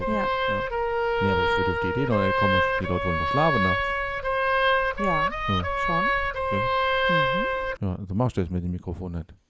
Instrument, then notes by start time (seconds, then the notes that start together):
oboe
0.00 C5
0.70 A#4
2.11 C5
2.83 C#5
4.23 C5
4.96 C#5
5.30 D#5
5.63 C#5
6.34 C5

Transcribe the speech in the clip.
Ja. ja. Nee, aber ich würde auf die Idee noch nicht kommen. Die Leute wollen noch schlafen nachts. Ja, Ja, schon. gell? Mhm. Ja, also machst du das mit dem Mikrofon nicht.